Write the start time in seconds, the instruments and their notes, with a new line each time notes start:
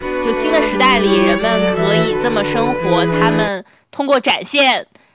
0.00 cello B3, viola D4, violin F#4 B4
0.35 cello A3
0.71 cello G3, violin G4
1.04 viola E4, violin C#5
1.39 cello F#3, viola F#4, violin A4 D5
1.75 cello E3, violin E5
2.09 cello D3, violin B4
2.80 cello E3, viola E4, violin G#4
3.10 viola D4